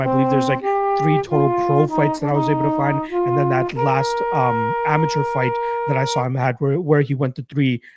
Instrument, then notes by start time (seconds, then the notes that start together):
saxophone
0.00 C4
0.61 G4
1.26 F4
1.87 D#4
2.18 D4
2.31 D#4
3.07 F4
3.75 A#4